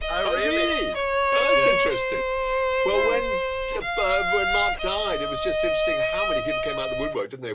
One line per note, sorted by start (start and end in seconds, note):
0.01 0.94 D#5
0.94 1.89 C#5
1.89 3.80 C5
3.81 4.76 F5
4.78 7.15 D#5